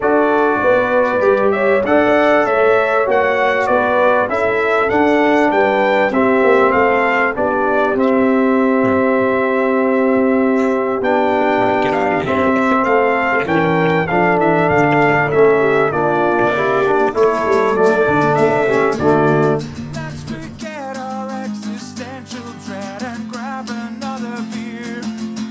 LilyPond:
<<
  \new Staff \with { instrumentName = "trumpet" } { \time 4/4 \tempo 4 = 98 d''2~ d''8 e''8 fis''4 | e''4 fis''4 d''4 e''4 | fis''4 g''4 e''4 f''4 | d''4 e''2.~ |
e''2 g''4. f''8 | e''4 f''4 g''4 f''8 e''8 | f''4 e''4 d''2 | cis''4 d''4 e''4 d''4 | }
  \new Staff \with { instrumentName = "horn" } { \time 4/4 a'4 b'4. cis''8 d''4 | cis''2 b'4 a'4~ | a'4 b'4 g'4 a'4 | g'1~ |
g'1~ | g'4 a'4 ais'4 a'4~ | a'4. g'8 f'4 g'4 | a'2~ a'8 g'8 fis'4 | }
  \new Staff \with { instrumentName = "trombone" } { \time 4/4 fis'2 g'4 a'4~ | a'4 fis'2 e'4 | d'2 c'2 | d'4 c'2.~ |
c'2 d'2 | c'2 cis'4 d'4~ | d'4 cis'4 d'4 e'8 d'8 | e'4 a8 d'4 cis'8 a4 | }
  \new Staff \with { instrumentName = "tuba" } { \time 4/4 d'4 b4 g4 d'4 | a4 ais4 b4 cis'4 | d'4 g4 c'8 ais8 a4 | b4 c'2.~ |
c'2 b2 | c'4 a4 e4 f8 e8 | d4 a4 ais2 | a8 g8 fis8 d8 a4 d4 | }
>>